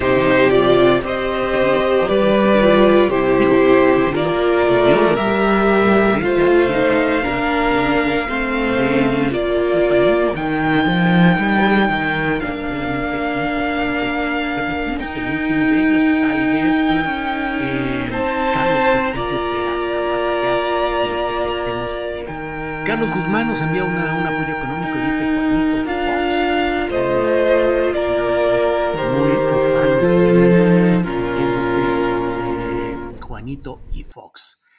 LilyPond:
<<
  \new Staff \with { instrumentName = "violin" } { \time 4/4 \tempo 4 = 58 c''8 d''8 dis''4 d''4 c''4 | d''4 e''4 f''2~ | f''4 d''4 g''2 | f''2~ f''8 g''4.~ |
g''4. a''4 ais''4.~ | ais''4. g''2~ g''8~ | g''4 f''4 dis''4 d''4 | c''2 ais'2 | }
  \new Staff \with { instrumentName = "violin" } { \time 4/4 g'4 c''4 b'4 g'4 | ais'2 c''4 ais'4 | c''4 ais'2.~ | ais'1~ |
ais'4. c''4 d''4.~ | d''4. ais'2~ ais'8~ | ais'2 c''4 ais'4~ | ais'4 a'4 f'2 | }
  \new Staff \with { instrumentName = "viola" } { \time 4/4 dis'8 f'8 g'4. f'8 e'4 | f'4 g'4 f'8 dis'8 d'4 | c'4 f'4 dis'2 | d'2~ d'8 dis'4.~ |
dis'2~ dis'8 f'4.~ | f'4. dis'2~ dis'8~ | dis'4 f'2. | g'4 f'8 dis'8 cis'2 | }
  \new Staff \with { instrumentName = "cello" } { \time 4/4 c4 c'4 g4 c4 | ais8 a8 g4 a4 ais4 | a4 ais4 dis8 f8 g8 dis8 | ais2~ ais8 dis'4.~ |
dis'8 cis'4 c'4 ais4.~ | ais4. dis2~ dis8 | dis'4 d'4 a4 ais4 | dis4 f4 ais,2 | }
>>